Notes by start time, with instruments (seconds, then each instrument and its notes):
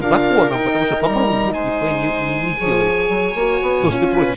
0.00 bassoon D4, horn F4, viola A#4, oboe F5
0.51 bassoon D#4, horn D#4, oboe G5
1.05 bassoon G3, oboe A#5
1.53 bassoon G#3, viola C5, oboe G#5
2.57 bassoon F3, horn G#4, viola C#5
3.09 bassoon F#3
3.34 bassoon A#3, horn F#4
3.61 bassoon B3
3.86 bassoon C#4, horn F4
4.13 viola B4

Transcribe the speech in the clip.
законом, потому что попробуй, внук, нихуя не, не, не сделай. То, Ну. что ты просишь.